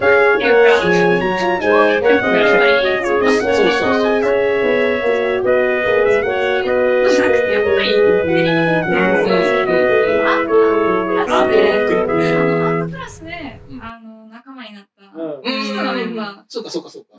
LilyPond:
<<
  \new Staff \with { instrumentName = "trumpet" } { \time 4/4 \tempo 4 = 149 f''4 fis''4 gis''4 ais''4 | gis''4 fis''4 f''4 dis''8 cis''8 | dis''8 fis''4. gis''8 e''4.~ | e''4. dis''4. e''8 fis''8~ |
fis''8 dis''2.~ dis''8~ | dis''8 fis''8 gis''4 fis''4 e''4 | dis''4 e''4 cis''2 | dis''2 e''2 | }
  \new Staff \with { instrumentName = "clarinet" } { \time 4/4 cis''1 | c''4 cis''8 dis''4 cis''4 gis'8~ | gis'8 cis''4 dis''4 cis''4.~ | cis''4. b'2 cis''8~ |
cis''8 b'2~ b'8 cis''8 b'8~ | b'2 ais'8 b'8 cis''4 | b'2 a'4. gis'8 | fis'4 b'8 a'8 gis'2 | }
  \new Staff \with { instrumentName = "horn" } { \time 4/4 gis'4 ais'4 gis'4 fis'8 f'8 | dis'4 ais'8 gis'4. fis'8 f'8 | dis'8 cis'4 gis'2~ gis'8~ | gis'8 fis'2 gis'4 fis'8~ |
fis'2~ fis'8 gis'8 ais'8 gis'8~ | gis'8 fis'8 e'8 dis'8 cis'4 fis'4~ | fis'4 e'2. | dis'8 cis'8 b2. | }
  \new Staff \with { instrumentName = "tuba" } { \time 4/4 cis'4 ais4 f4 fis4 | gis4 ais8 c'8 cis'2 | c'8 ais4 c'4 cis'4 b8~ | b8 ais4 b4 ais8 gis8 ais8~ |
ais8 b4. ais8 gis8 g8 gis8 | fis8 e4. fis8 gis8 ais4 | b8 a8 gis4 a8 gis8 fis4 | b8 a8 gis8 fis8 e2 | }
>>